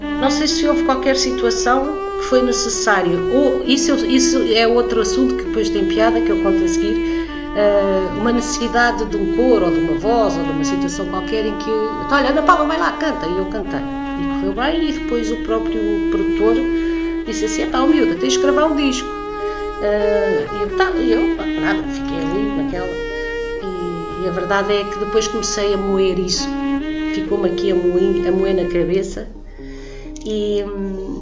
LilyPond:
\new Staff \with { instrumentName = "viola" } { \time 4/4 \tempo 4 = 66 d'8 e'8 fis'4 g'4 fis'4 | e'4 fis'4 e'2 | d'2 e'4 cis'4 | d'2. cis'4 |
dis'4 e'2 dis'8 e'8 | fis'8 gis'4. a'8 gis'16 fis'16 e'8 dis'8 | cis'4 ais'4 gis'2~ | gis'4 cis'8 dis'8 f'2 | }